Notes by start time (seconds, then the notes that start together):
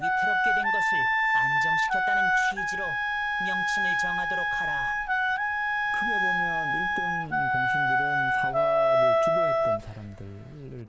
0.00 F#5
0.63 A5
1.89 F#5
2.55 G#5
5.07 F#5
5.37 G#5
7.30 F#5
8.52 E5